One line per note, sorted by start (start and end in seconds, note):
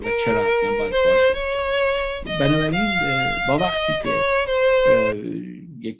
0.02 0.91 A#4
0.91 1.34 C5
1.34 2.23 C#5
2.26 2.71 D#5
2.72 3.58 F5
3.58 4.02 D#5
4.05 4.46 C#5
4.46 5.12 C5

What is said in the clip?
و چرا اصلا باید باشه اونجا. بنابراین با وقتی که یک